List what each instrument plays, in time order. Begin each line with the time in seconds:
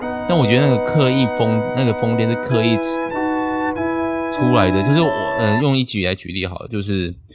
0.00 tuba B3, trombone D#4, horn B4, trumpet F#5
2.48 trombone E4, tuba E4, trumpet G#5
3.10 tuba D#4, trombone F#4, trumpet A5
3.75 tuba E4, trombone E4, trumpet G#5
4.35 tuba D4
5.00 tuba C#4, horn C#5, trumpet A5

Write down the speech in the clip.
但我觉得那个刻意疯，那个疯癫是刻意出来的。就是我，嗯，用一集来举例好了，就是，